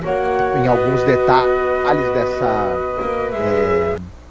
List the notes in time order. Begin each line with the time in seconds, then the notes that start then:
0.00 A#3 F#4 C#5 F#5
0.66 B3 B4 D#5
3.01 A#3
3.30 G#3 G#4 E5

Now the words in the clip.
em alguns detalhes dessa é,